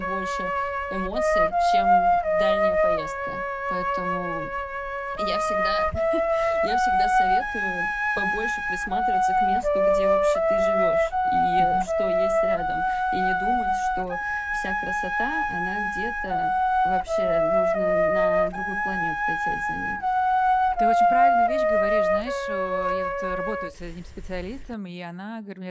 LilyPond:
\new Staff \with { instrumentName = "flute" } { \time 4/4 \tempo 4 = 81 cis''4. dis''8 f''4 dis''4 | cis''2. dis''4 | e''4 fis''4 gis''2 | fis''4 d''4 e''4 fis''4 |
e''4 fis''2 gis''4~ | gis''2 fis''4 e''4 | dis''4 gis''2 fis''4 | f''4 dis''4 cis''2 | }